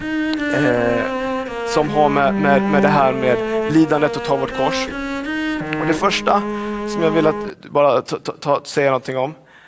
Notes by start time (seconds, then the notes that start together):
0.00 D#4
0.37 D4
0.74 C4
1.47 A#3
1.86 G#3
2.23 G3
3.00 A3
3.74 A#3
4.50 C4
4.90 C#4
5.24 D#4
5.60 D#3
5.98 G#3